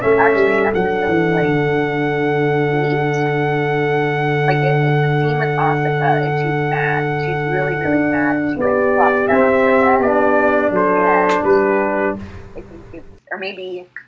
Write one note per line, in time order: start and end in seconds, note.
0.00 0.34 A3
0.00 0.71 C#4
0.00 8.59 A4
0.00 0.72 E5
0.34 0.70 G3
0.71 1.07 F#3
0.71 9.28 D4
0.71 8.60 F#5
1.07 1.41 E3
1.41 7.84 D3
7.84 8.55 D4
8.57 9.28 B3
8.57 10.72 G4
8.57 9.27 D5
9.27 9.99 C4
9.27 10.04 C4
9.27 9.99 E5
9.99 10.70 B3
9.99 12.19 D4
9.99 10.73 D5
10.70 11.42 F#3
10.70 11.43 A4
10.70 11.44 C5
11.43 12.15 G3
11.43 12.15 G4
11.43 12.15 B4